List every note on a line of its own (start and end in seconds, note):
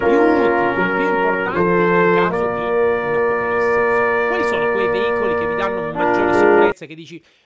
0.00 0.75 A#3
0.00 1.52 C#4
0.00 0.76 F4
0.00 1.53 A#4
0.75 1.52 F#3
0.75 1.53 A#4
1.52 2.30 F3
1.52 5.93 F4
1.52 2.29 A4
1.52 2.31 C5
2.29 6.33 A#3
2.29 5.95 A#4
2.29 5.97 D5
5.93 6.70 D4
5.93 6.72 F4
5.93 6.72 A#4
6.33 6.71 G#3